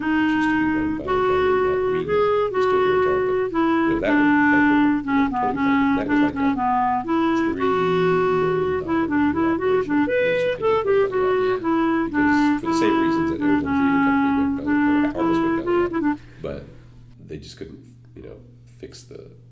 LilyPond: \new Staff \with { instrumentName = "clarinet" } { \time 4/4 \tempo 4 = 119 dis'2 fis'2 | gis'4 fis'2 e'4 | d'2 cis'8 b8 cis'4 | d'8 cis'8 b4 e'4 fis'4~ |
fis'4. e'8 d'8 e'8 fis'8 d'8 | b'4 a'8 g'8 fis'4 e'4 | d'4 e'4. d'8 cis'4~ | cis'4 d'4 e'4 f'8 e'16 d'16 | }